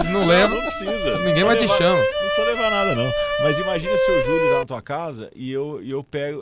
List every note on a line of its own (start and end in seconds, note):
0.03 0.85 E5
0.85 1.69 D5
1.69 2.11 C5
2.11 2.54 D5
2.54 2.95 E5
2.95 3.79 D5
3.84 4.24 C5
4.24 4.63 B4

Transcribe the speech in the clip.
Se não leva, não precisa. ninguém Não mais te levar- chama. Não precisa levar nada, não. Mas imagina se o Júlio tá na tua casa e eu, e eu pego.